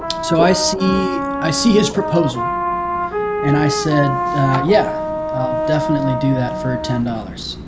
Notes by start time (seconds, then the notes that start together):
0.00 E4
0.41 D#4
0.77 C#4
1.94 D#4
2.33 F4
3.11 G#4
3.89 F4
4.69 D#4